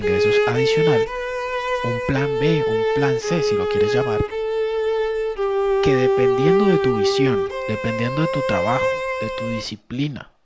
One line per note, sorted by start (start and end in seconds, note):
0.01 0.54 G#4
0.54 1.06 A4
1.06 2.13 B4
2.14 3.21 A4
3.21 4.29 G#4
4.30 5.36 A4
5.36 7.50 G4
7.50 9.64 C5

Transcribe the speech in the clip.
ingresos adicional, un plan B, un plan C, si lo quieres llamar, que dependiendo de tu visión, dependiendo de tu trabajo, de tu disciplina